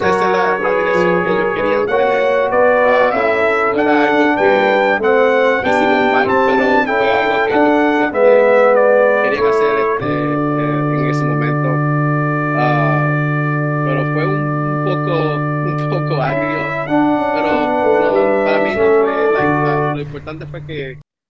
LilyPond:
<<
  \new Staff \with { instrumentName = "trumpet" } { \time 4/4 \tempo 4 = 96 cis''2. fis''4 | d''4 e''4 fis''4 g''4 | fis''4 g''4 a''4 g''4 | fis''4 e''4 d''4 cis''4 |
d''1~ | d''1~ | d''2 e''4 fis''4~ | fis''4 e''4. d''4. | }
  \new Staff \with { instrumentName = "horn" } { \time 4/4 ais'4 b'4 ais'8 b'8 cis''4 | b'4 a'2 b'4 | c''4 g'2 a'4~ | a'4 b'2 a'4~ |
a'1~ | a'1~ | a'1 | b'2 a'2 | }
  \new Staff \with { instrumentName = "trombone" } { \time 4/4 fis'4 gis'2 fis'4~ | fis'4 e'4 d'2 | c'4 d'4 c'8 d'8 e'4 | d'4 b2 e'4 |
fis'1~ | fis'1~ | fis'2 e'4 d'4~ | d'2 cis'4 fis'4 | }
  \new Staff \with { instrumentName = "tuba" } { \time 4/4 fis4. f8 fis8 gis8 ais4 | b4 cis'4 d'4 g4 | a4 b4 c'4 cis'4 | d'4 gis2 a4 |
d1~ | d1~ | d2 cis'4 d'8 cis'8 | b8 a8 g4 a4 d4 | }
>>